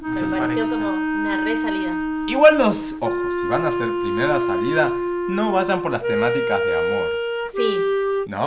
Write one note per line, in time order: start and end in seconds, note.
0.00 3.00 D#4
3.02 6.00 F4
6.00 7.50 A#4
7.53 8.27 G4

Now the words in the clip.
Sí, me pareció parejitas. como una re salida. Igual los. Ojo, si van a hacer primera salida, no vayan por las temáticas de amor. Sí. ¿No?